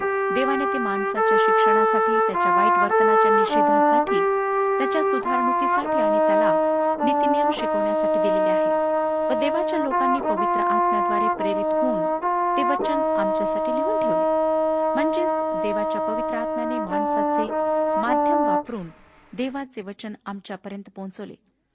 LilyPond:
\new Staff \with { instrumentName = "trombone" } { \time 4/4 \tempo 4 = 103 g'2 a'2 | f'4 a'4 d'4 g'4~ | g'4 f'4 dis'2 | d'4 dis'2.~ |
dis'4 f'8 dis'16 f'4.~ f'16 dis'8~ | dis'4 f'4 dis'2~ | dis'1~ | dis'4 d'4 dis'4 d'4 | }